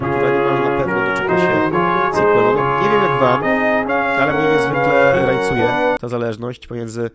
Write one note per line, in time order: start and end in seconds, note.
0.00 0.84 C#3
0.00 1.26 C#4
0.00 0.87 F4
0.00 0.86 G#4
0.84 1.26 F#3
0.84 1.71 F#4
0.84 1.28 A#4
1.28 1.48 F3
1.28 1.71 D#4
1.28 1.71 C5
1.48 1.70 D#3
1.71 1.92 F3
1.71 2.11 F4
1.71 4.28 G#4
1.71 2.14 C#5
1.92 2.14 F#3
2.11 2.58 G#3
2.11 2.54 D#4
2.11 2.56 C5
2.55 3.43 C#3
2.55 3.41 F4
2.55 3.41 C#5
3.41 3.85 C4
3.41 3.85 D#4
3.41 3.84 D#5
3.85 4.28 C#4
3.85 5.56 C#4
3.85 4.29 F5
4.29 4.67 A#3
4.29 4.72 A#4
4.29 4.72 F#5
4.67 5.10 C#3
4.67 5.15 B4
4.67 5.13 F5
5.12 5.55 F#3
5.12 5.57 A#4
5.12 5.97 F#5
5.57 5.97 B3
5.57 5.97 D4
5.57 5.97 B4